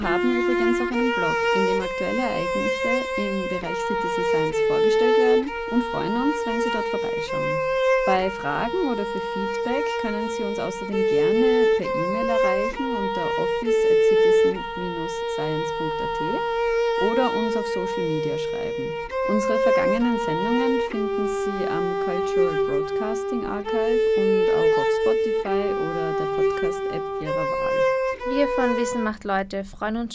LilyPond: \new Staff \with { instrumentName = "violin" } { \time 4/4 \tempo 4 = 66 f'4 ais'4 c''2 | ais'4 a'4 ais'2 | c''4 ais'2. | a'4 c''4 ais'4 a'4 |
ais'1~ | ais'4 c''4 ais'4 g'4~ | g'2 a'2 | g'2 c''4 b'4 | }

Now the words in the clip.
haben übrigens auch einen Blog, in dem aktuelle Ereignisse im Bereich Citizen Science vorgestellt werden und freuen uns, wenn Sie dort vorbeischauen. Bei Fragen oder für Feedback können Sie uns außerdem gerne per E-Mail erreichen unter office at citizen-science.at oder uns auf Social Media schreiben. Unsere vergangenen Sendungen finden Sie am Cultural Broadcasting Archive und auch auf Spotify oder der Podcast-App Ihrer Wahl. Wir von Wissen macht Leute freuen uns